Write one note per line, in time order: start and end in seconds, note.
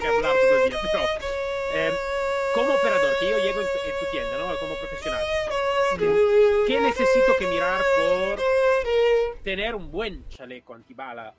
0.00 0.22 A#4
0.22 0.70 C5
0.71 1.19 D#5
1.20 5.02 C#5
5.02 5.50 D#5
5.50 5.98 C#5
5.98 6.70 G#4
6.70 6.94 A#4
6.95 7.40 C5
7.40 8.36 C#5
8.37 8.84 C5
8.84 9.32 A#4